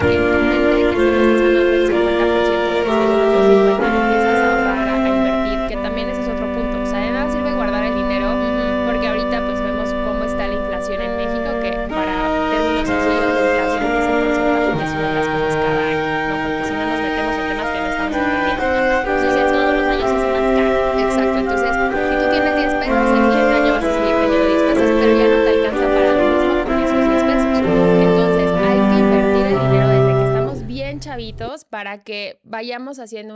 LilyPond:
<<
  \new Staff \with { instrumentName = "clarinet" } { \time 4/4 \tempo 4 = 63 ais'4 c''4 d''4 e''4 | f''4 e''4 d''2~ | d''1~ | d''8 dis''4 f''2 g''8~ |
g''2~ g''8 f''8 g''8 fis''8 | g''4 e''4. f''8 g''4 | f''4 e''8 d''8 c''4 d''4 | e''4 d''2 e''4 | }
  \new Staff \with { instrumentName = "violin" } { \time 4/4 f'2 ais'2 | a'4 g'2.~ | g'1~ | g'8 ais'4 c''4 ais'4.~ |
ais'2. b'8 c''8 | g'1 | c''4 b'4 a'4 g'8 f'8 | e'4 a'4 g'2 | }
  \new Staff \with { instrumentName = "viola" } { \time 4/4 d'4 f'2 g'4 | c'2 b2~ | b2.~ b8 ais8~ | ais8 dis'2 d'4 dis'8~ |
dis'1 | d'4 c'2 d'4 | c'8 d'8 e'2 d'4 | c'2 b4 g4 | }
  \new Staff \with { instrumentName = "double bass" } { \time 4/4 ais4 a4 ais4 a8 g8 | a8 b8 c'4 g2~ | g1~ | g4. gis4 ais4 dis8~ |
dis4. dis'4. d'8 c'8 | b4 c'2 b4 | a4 gis4 a4 b4 | c'4 f4 g4 c4 | }
>>